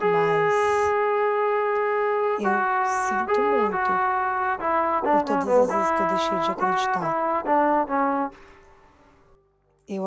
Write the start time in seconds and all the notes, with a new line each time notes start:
0.00 G#4
2.43 F#4
3.27 G#4
3.71 F#4
4.59 E4
5.04 D4
5.25 C#4
5.46 B3
5.69 E4
6.60 F#4
7.01 E4
7.46 D4
7.87 C#4